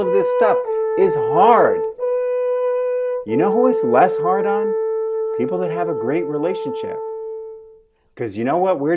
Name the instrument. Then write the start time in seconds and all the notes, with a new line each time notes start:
horn
0.00 B4
0.64 A4
1.98 B4
3.28 A4